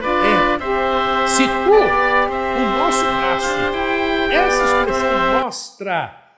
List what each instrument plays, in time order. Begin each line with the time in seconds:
0.00 cello D4, saxophone F4, oboe B4 D5
0.59 cello C4, saxophone G4, oboe C5 E5
1.71 cello B3, oboe D5
2.28 cello C4, oboe C5 E5
3.41 cello D4, oboe F5
3.73 cello E4, oboe G5
4.31 cello B3, oboe D5
4.58 oboe F5
4.86 cello C4, oboe C5 E5